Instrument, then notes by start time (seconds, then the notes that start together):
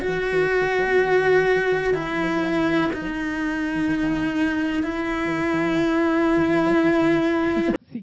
cello
0.00 F#4
1.94 E4
2.93 D#4
4.83 E4